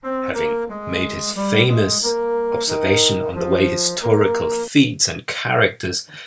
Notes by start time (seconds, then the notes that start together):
0.03 C4
0.34 A#3
0.68 G#3
1.35 G3
1.67 G#3
2.02 A#3
2.66 D#3
3.33 F3
4.01 A#3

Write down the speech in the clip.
having made his famous observation on the way historical feats and characters